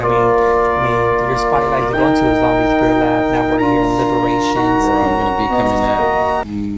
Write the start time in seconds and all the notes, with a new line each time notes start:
0.00 A#3 F4 A#4 D5
1.92 D#4 G5
3.58 D4 F4 A#5
4.53 D#4 F#4
5.01 C#4
5.49 B3 D#5
5.98 A#3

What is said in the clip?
I mean, I mean, your spot you like to go into is Long Beach Beer Lab. Now we're here in Liberations. Where I'm gonna be coming at